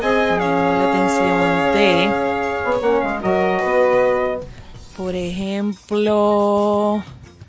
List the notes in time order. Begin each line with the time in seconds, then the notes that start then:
0.00 C4 G#4 D#5 G#5
0.39 C#4 C#5 F5
2.64 B3
2.80 A#3 C#4 F#5
3.00 G#3 F5
3.20 F#3 F#4 A#4 D#5
3.58 B3 B4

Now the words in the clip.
que me llamó la atención de, por ejemplo,